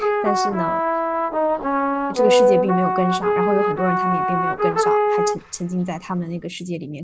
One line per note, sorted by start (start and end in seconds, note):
0.00 0.25 G#4
0.25 0.52 F#4
0.52 1.32 E4
1.32 1.59 D#4
1.62 2.14 C#4
2.14 2.68 B3
2.68 3.22 F#4
3.22 3.76 G#4
3.76 4.57 F#4
4.58 4.72 G#4
4.74 4.83 A4
4.83 5.37 G#4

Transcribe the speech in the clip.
但是呢，这个世界并没有跟上，然后有很多人他们也并没有跟上，还沉沉浸在他们的那个世界里面。